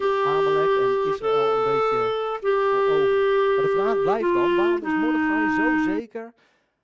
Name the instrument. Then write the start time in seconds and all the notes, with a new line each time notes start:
clarinet
0.00 G4
1.20 A4
2.42 G4
4.19 F4
4.81 D#4